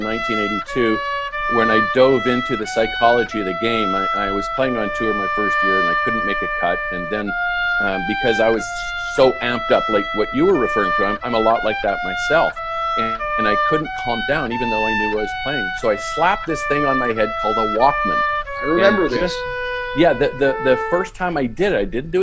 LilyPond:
\new Staff \with { instrumentName = "oboe" } { \time 4/4 \tempo 4 = 91 e''4 cis''4 d''4 e''4 | fis''4 e''2 d''4~ | d''2. f''4 | g''4 f''4 e''2 |
d''4 e''8 f''16 g''16 f''4 e''4 | d''4 fis''4 a''4 fis''4 | e''4 d''4 e''4 d''4 | cis''4 b'2 a'4 | }